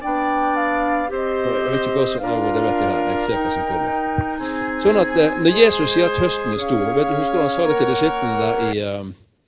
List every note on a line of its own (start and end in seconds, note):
0.00 1.10 B3
0.00 1.07 D4
0.00 1.09 D5
0.00 0.55 G5
0.55 1.10 F5
1.07 2.19 C4
1.07 2.17 G4
1.07 2.21 C5
1.14 2.18 D#5
2.18 3.30 D4
2.18 3.32 F4
2.18 4.39 A#4
2.18 3.27 F5
3.29 4.38 D#4
3.29 5.48 D#4
3.29 4.36 G5
4.36 5.47 C4
4.36 5.46 G#4
4.36 6.54 G#5
5.46 6.54 G#3
5.46 7.65 G#4
5.46 6.55 C5
6.54 7.63 C#4
6.54 8.73 C#5
6.54 7.67 F5
7.63 8.72 A#3
7.63 8.73 A#4
7.63 8.73 F#5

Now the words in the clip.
Jeg vet ikke hva som Jo, det vet jeg her. Jeg ser hva som kommer. Sånn at eh, Når Jesus sier at høsten er stor vet du, Husker du han sa det til disiplene der i eh,